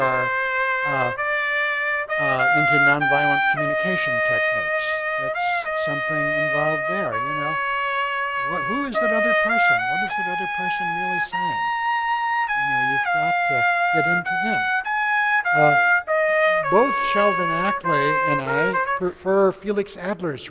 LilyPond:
\new Staff \with { instrumentName = "trumpet" } { \time 4/4 \tempo 4 = 101 c''2 d''4. dis''8 | f''4 g''4 dis''2~ | dis''4 f''8 dis''2~ dis''8 | cis''2. dis''4 |
f''8 fis''8 gis''2 ais''4~ | ais''4 gis''4 f''2 | fis''4 gis''4 f''4 dis''4 | cis''2 c''4 ais'8 c''16 cis''16 | }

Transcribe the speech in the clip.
are uh, uh, into nonviolent communication techniques. That's something involved there, you know. What, who is that other person? What is that other person really saying? You know, you've got to get into them. Uh, both Sheldon Ackley and I prefer Felix Adler's